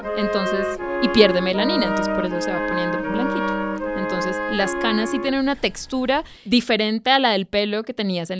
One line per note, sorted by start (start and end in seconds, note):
0.00 0.76 G#3
0.00 0.41 G#4
0.00 0.78 C5
0.00 0.77 D#5
0.41 0.76 F#4
0.76 1.53 C#3
0.76 1.52 F4
0.76 1.52 G#4
0.76 1.51 C#5
1.51 2.28 G3
1.51 4.57 D#4
1.51 2.28 A#4
1.51 2.27 D#5
2.28 3.04 G#3
2.28 3.03 G#4
2.28 3.02 C5
3.02 3.81 G3
3.02 3.79 A#4
3.02 3.78 C#5
3.79 4.55 G#3
3.79 5.36 G#4
3.79 4.55 C5
4.55 5.31 C#3
4.55 5.35 F4
4.55 5.33 C#5